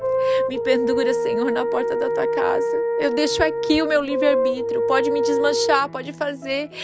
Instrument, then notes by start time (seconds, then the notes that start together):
horn
0.00 C5
0.53 A#4
4.07 C5
4.56 A#4